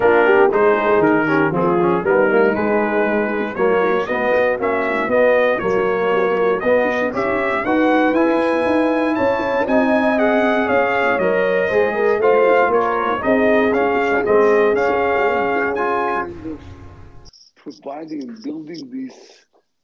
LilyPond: <<
  \new Staff \with { instrumentName = "trumpet" } { \time 4/4 \tempo 4 = 118 ais'4 c''4 ais'4 gis'4 | ais'4 b'2 cis''4 | dis''4 e''4 dis''4 cis''4~ | cis''4 dis''4 e''4 fis''4 |
gis''2 a''4 gis''4 | fis''4 f''4 dis''2 | f''4 cis''4 dis''4 f''4 | dis''4 f''2 gis''4 | }
  \new Staff \with { instrumentName = "horn" } { \time 4/4 f'8 g'8 gis'4. g'8 f'4 | dis'2. fis'4~ | fis'1~ | fis'2 cis''4 b'4~ |
b'2 cis''4 dis''4~ | dis''4 cis''2 c''8 ais'8 | c''4 ais'4 gis'2~ | gis'1 | }
  \new Staff \with { instrumentName = "trombone" } { \time 4/4 d'4 dis'4. cis'8 c'8 cis'8 | b8 ais8 gis2 ais4 | b4 cis'4 b4 ais4~ | ais4 b4 g'4 fis'4 |
e'2. dis'4 | gis'2 ais'4 gis'4 | f'2 dis'4 cis'4 | c'4 cis'2 f'4 | }
  \new Staff \with { instrumentName = "tuba" } { \time 4/4 ais4 gis4 dis4 f4 | g4 gis2 fis4 | b4 ais4 b4 fis4~ | fis4 b4 cis'4 dis'4 |
e'4 dis'4 cis'4 c'4~ | c'4 cis'4 fis4 gis4 | a4 ais4 c'4 cis'4 | gis4 cis'2. | }
>>